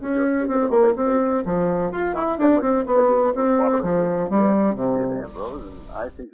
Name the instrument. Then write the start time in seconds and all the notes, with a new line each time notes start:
bassoon
0.00 C#4
0.47 C4
0.69 A#3
0.95 C4
1.45 F3
1.91 F4
2.14 E4
2.37 D4
2.61 C4
2.85 B3
3.34 C4
3.82 F3
4.29 G3
4.74 C3